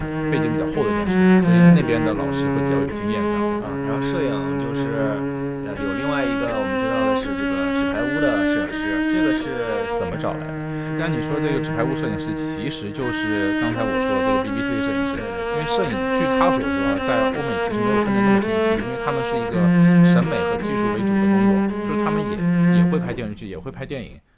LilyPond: \new Staff \with { instrumentName = "cello" } { \time 4/4 \tempo 4 = 83 dis4 gis8 fis8 f8 dis8 cis4 | gis4 cis2. | cis'4 c'4 cis'4 d'4 | dis'4 ais4 dis2~ |
dis2 dis'4 c'4 | cis'4 ais4 c'4 cis'8 c'8 | ais8 gis8 g8 a8 ais4 f4 | ais8 gis8 g4 gis4 f4 | }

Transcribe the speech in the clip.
背景比较厚的电视台，所以那边的老师会比较有经验，这样。对啊，然后摄影就是。呃，有另外一个我们知道的是这个纸牌屋的摄影师，这个是怎么找来的？刚才你说这个纸牌屋摄影师，其实就是刚才我说这个 BBC 摄影师。对对对。因为摄影，据他所说哈，在欧美其实没有分得那么清晰，因为他们是一个审美和技术为主的工种，就是他们也也会拍电视剧，也会拍电影，